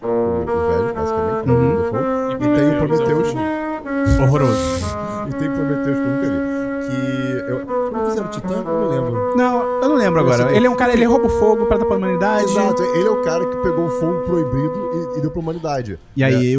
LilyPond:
\new Staff \with { instrumentName = "bassoon" } { \time 4/4 \tempo 4 = 125 ais,4 ais4 a4 ais4 | c'4 d'4 ais4 dis'4 | cis'4 c'4 gis4 cis'4~ | cis'1 |
b8 a8 gis8 fis8 e4 b4~ | b2. ais4~ | ais4 b2.~ | b1 | }